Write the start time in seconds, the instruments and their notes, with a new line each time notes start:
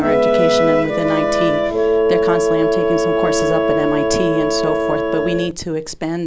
0.00 tuba G#3, horn B3, viola B4, clarinet E5
0.85 horn E4, clarinet D5
1.71 tuba A3, viola A4, clarinet C#5